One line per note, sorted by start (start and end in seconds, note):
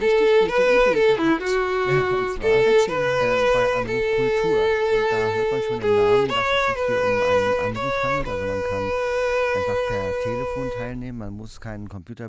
0.00 0.48 A4
0.48 0.94 B4
0.94 1.17 A4
1.17 1.39 E4
1.39 2.36 F#4
2.42 2.88 A4
2.88 3.84 B4
3.87 5.80 A4
5.82 6.29 G#4
6.29 6.75 C#5
6.75 7.72 B4
7.75 8.23 C#5
8.25 10.91 B4